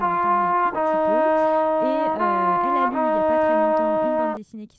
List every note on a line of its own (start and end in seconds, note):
0.00 0.73 F4
0.74 2.19 D#4
2.19 2.92 F4
2.93 4.37 D#4